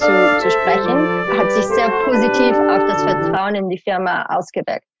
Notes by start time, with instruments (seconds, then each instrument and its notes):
0.00 tuba D4, trombone A4, horn D5, trumpet F5
0.40 tuba A3, horn C5, trumpet E5
0.65 tuba G3
0.83 tuba F3, trumpet D5
1.26 tuba G3, trombone G4, horn B4
1.69 tuba A3, horn A4, trumpet C5
1.90 trombone F#4
2.01 trombone E4
2.10 tuba B3, trombone D4, horn G4, trumpet B4
2.32 tuba C4
2.50 tuba D4, trumpet A4
2.95 tuba D3, horn F#4
3.15 tuba E3, horn G4